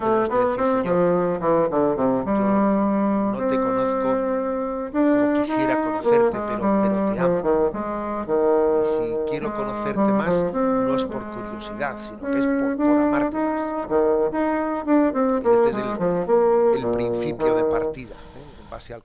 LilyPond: \new Staff \with { instrumentName = "bassoon" } { \time 4/4 \tempo 4 = 107 a8 b8 c'8 f4 e8 d8 c8 | g2 c'2~ | c'8. d'4 dis'4 ais8 gis8 g16~ | g8. f8 dis8 gis4 dis4~ dis16~ |
dis8. gis4 g8 f8 c'4 gis16~ | gis4.~ gis16 cis'4 d'4 dis'16~ | dis'8. dis8. dis'4 d'8 c'8 ais8 | gis8 f8 ais4 ais,4 dis4 | }